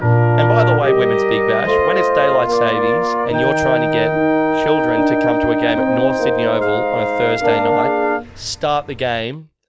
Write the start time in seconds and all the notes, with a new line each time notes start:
0.00 A#2 D4 F4 A#4
0.80 G3 G4 A#4 D#5
1.62 A3 F4 C5
2.45 A#3 A#4 D5
3.28 D#3 D#4 G5
4.11 D#4
4.95 D4
5.75 C4 C5
6.19 A#3
6.57 G#3 F5
7.40 A#3 D4 A#4
7.80 G#4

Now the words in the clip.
and by the way women's big bash when it's daylight savings and you're trying to get children to come to a game at North Sydney Oval on a Thursday night start the game